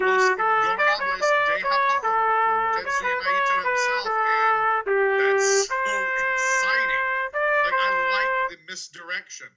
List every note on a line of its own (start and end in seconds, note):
0.00 0.38 F#4
0.38 0.77 A4
0.77 0.97 D5
0.99 1.19 C#5
1.20 1.61 D5
1.63 2.03 C#5
2.03 2.84 A4
2.84 3.03 C#5
3.03 3.23 B4
3.24 3.63 C#5
3.63 4.04 B4
4.04 4.86 A4
4.86 5.67 G4
5.70 7.32 C5
7.33 7.71 D5
7.71 8.52 C5